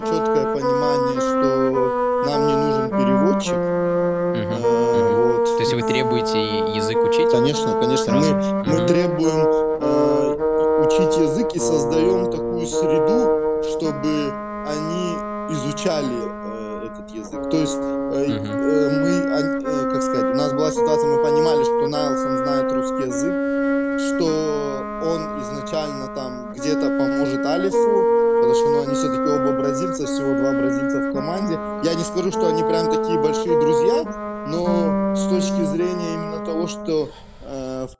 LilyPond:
\new Staff \with { instrumentName = "bassoon" } { \time 4/4 \tempo 4 = 52 a8 b8 c'8 b8 a8 g8 f4 | ais4 a4 ais8 a8 g8 f8 | dis8 d8 dis4 ais,4 dis4 | gis2. cis4 |
cis'4 c'4 ais4 c'4 | cis'4 gis2 cis'4 | ais4 c'4 cis'4 gis4 | a4 ais8 gis8 g4 gis4 | }